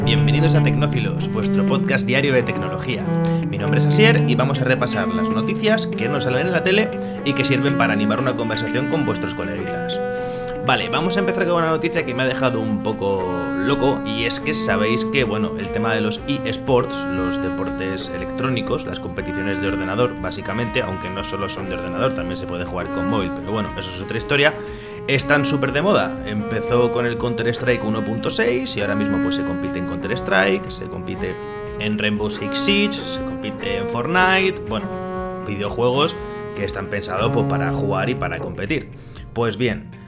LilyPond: \new Staff \with { instrumentName = "double bass" } { \time 4/4 \tempo 4 = 50 d4 g4 fis8 e8 d4 | a4 b4 cis'4 d'4 | b4 ais4 c'4 cis'4 | a4 ais8 c'8 cis'4 c'4 |
d'4 dis'4 c'4 cis'8 dis'8 | gis4 cis'8 c'8 ais4 c'4 | cis'4 fis4 gis4 cis'8 c'8 | ais8 gis8 fis4 gis4 cis4 | }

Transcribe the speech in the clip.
Bienvenidos a Tecnófilos, vuestro podcast diario de tecnología. Mi nombre es Asier y vamos a repasar las noticias que nos salen en la tele y que sirven para animar una conversación con vuestros coleguitas. Vale, vamos a empezar con una noticia que me ha dejado un poco loco y es que sabéis que, bueno, el tema de los eSports, los deportes electrónicos, las competiciones de ordenador, básicamente, aunque no solo son de ordenador, también se puede jugar con móvil, pero bueno, eso es otra historia, están súper de moda. Empezó con el Counter-Strike 1.6 y ahora mismo pues se compite en Counter-Strike, se compite en Rainbow Six Siege, se compite en Fortnite, bueno, videojuegos que están pensados pues, para jugar y para competir. Pues bien,